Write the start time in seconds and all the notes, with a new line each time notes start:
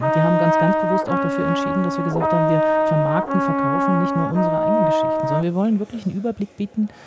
0.01 D#4
1.06 C#4
2.21 D#4
3.26 C#4
4.34 D#4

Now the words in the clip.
Und wir haben ganz, ganz bewusst auch dafür entschieden, dass wir gesagt haben, wir vermarkten, verkaufen nicht nur unsere eigenen Geschichten, sondern wir wollen wirklich einen Überblick bieten,